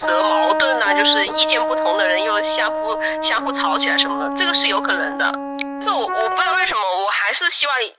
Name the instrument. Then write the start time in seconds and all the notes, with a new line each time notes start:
trombone
0.02 D#4
0.84 D4
1.27 D#4
3.36 C#4
6.06 F#4